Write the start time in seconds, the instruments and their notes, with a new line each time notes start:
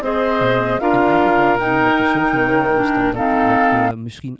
0.00 bassoon C4, clarinet G#4, oboe C5, flute D#5
0.79 bassoon D4, clarinet F4, oboe A#4, flute F5
1.59 clarinet D#4, bassoon D#4, flute G5
2.35 bassoon D#3
2.75 clarinet D4
3.14 clarinet C4, bassoon D#4, oboe A4, flute F5